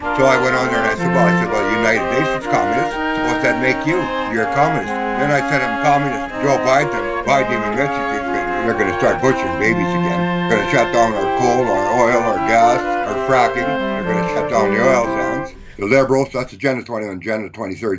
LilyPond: <<
  \new Staff \with { instrumentName = "flute" } { \time 4/4 \tempo 4 = 124 ais'4 c''2 d''4 | dis''4 f''4 g''2 | gis''4 f''4 fis''4 f''4~ | f''4 dis''4 cis''4 dis''4 |
f''2 g''2 | a''2. g''4 | a''4 g''4 f''4 e''4 | f''8 e''8 d''2 c''4 | }
  \new Staff \with { instrumentName = "oboe" } { \time 4/4 f'4. g'8 a'4 ais'4 | c''4 ais'2. | c''4 gis'2.~ | gis'2 ais'8 cis''8 c''4 |
cis''4 gis'4 cis''4 c''4~ | c''1~ | c''4 d''8 e''8 a'8 b'8 c''4~ | c''2 b'4 g'4 | }
  \new Staff \with { instrumentName = "saxophone" } { \time 4/4 d'4 c'4 f'2 | g'4 f'4 dis'2~ | dis'4 cis'4 c'4 cis'4~ | cis'4 dis'4 f'4 gis'4~ |
gis'4 f'2 e'4 | f'2. g'4 | f'4. e'8 f'4 g'4 | c'4 a'4 g'8 f'8 e'4 | }
  \new Staff \with { instrumentName = "cello" } { \time 4/4 ais4 a4 f4 ais4 | c'4 d'4 dis'4 cis'4 | c'4 ais4 gis4 cis'4~ | cis'4 c'4 ais4 gis4 |
cis'4. c'8 ais4 c'4 | f2 f'4 e'4 | f'4 b8 cis'8 d'4 c'8 ais8 | a8 g8 f8 d8 g4 c4 | }
>>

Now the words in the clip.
So I went on there and I said, well, I said, well, United Nations is communist. So what's that make you? You're a communist. And then I said, I'm communist. Joe Biden, Biden even mentioned they're going to start butchering babies again. They're going to shut down our coal, our oil, our gas, our fracking. They're going to shut down the oil sands. The liberals, that's Agenda 21, Agenda 23.